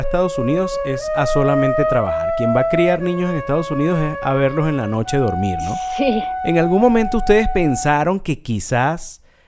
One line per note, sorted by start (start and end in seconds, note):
0.00 1.00 C#5
1.00 1.99 D#5
1.99 2.99 E5
2.99 4.97 C#5
4.97 7.96 F#5